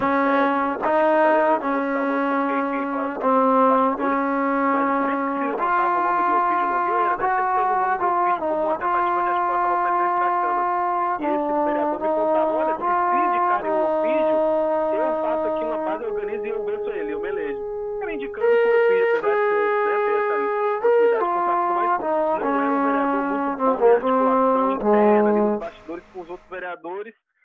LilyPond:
\new Staff \with { instrumentName = "trombone" } { \time 4/4 \tempo 4 = 75 cis'4 dis'4 cis'2 | c'4 cis'2 f'4~ | f'4 fis'4 f'8 dis'8 f'4~ | f'2 d'4 dis'4 |
f'4 dis'2. | gis'2. ais'4 | gis'2 ais'8 f'4 dis'8 | cis'4. c'16 ais16 c'4 gis4 | }